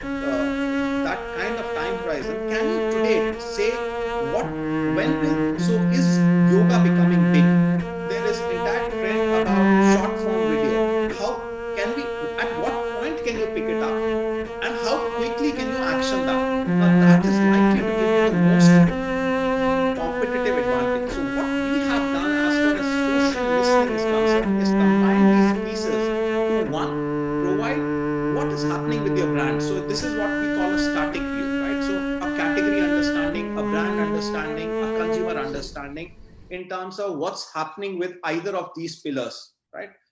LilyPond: \new Staff \with { instrumentName = "cello" } { \time 4/4 \tempo 4 = 54 cis'4 ais4 a4 ais4 | dis4 f2 ais4 | a8 g8 a4 ais2 | a4 ais4 c'4 f8 g8 |
a8 f8 c'4 b4 cis'4 | d'8 cis'8 b8 a8 g4 a4 | d2. d'4 | cis'4 d'4 gis4 a4 | }